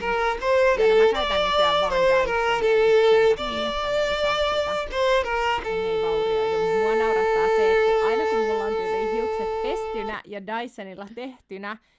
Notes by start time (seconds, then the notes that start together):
0.00 A#4
0.41 C5
0.77 A4
1.15 D5
1.90 C5
2.25 A#4
2.61 A4
3.37 D5
4.91 C5
5.24 A#4
5.64 A4